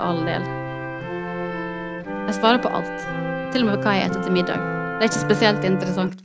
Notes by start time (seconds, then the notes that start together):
0.00 C3 E4 G4 C5
1.00 F3 F4 A4
1.50 E4
2.01 G3 D4 G4 B4
2.53 F3
3.04 E3 C4 C5
3.55 C3
4.06 F3 F4 A4
4.55 E3
5.08 D3 D4 B4